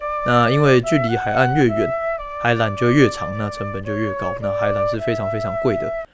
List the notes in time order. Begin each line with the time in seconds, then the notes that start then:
0.00 D5
0.83 E5
1.08 F#5
1.68 E5
2.17 D5
3.84 C#5
4.41 D5
4.97 E5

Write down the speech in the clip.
那因为距离海岸越远，海缆就越长，那成本就越高。那海缆是非常非常贵的，